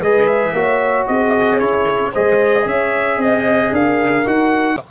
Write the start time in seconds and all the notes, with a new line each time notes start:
0.00 G#3 G#4 B4 D#5
0.26 E5
0.52 A#3 F#4 C#5
1.07 C4 G#4 D#5
1.59 C#4 E4 C#5
2.11 G#3 G#4 C5 D#5
2.65 C#4 C#5 E5
3.17 C4 D#5
3.71 D4 A#4 F5
4.25 D#4 F#4 F#5